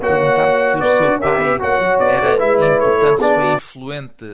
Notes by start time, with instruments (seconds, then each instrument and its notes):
0.00 tuba A#3, trombone F#4, horn C#5, trumpet F#5
0.78 tuba B3, horn B4, trumpet D5
1.01 tuba D4
1.17 tuba C#4, trombone G4, horn A#4, trumpet E5
1.37 tuba B3, horn B4
1.59 tuba A#3, trombone F#4, horn C#5, trumpet F#5
1.78 tuba F#3
1.99 tuba B3, trumpet D5
2.21 tuba A3, horn B4
2.38 tuba G#3, trombone E4, trumpet E5
2.60 trumpet D5
2.80 tuba A3, trumpet C#5
2.98 horn A4
3.18 tuba B3, trombone D4, horn G#4, trumpet D5
3.39 horn F#4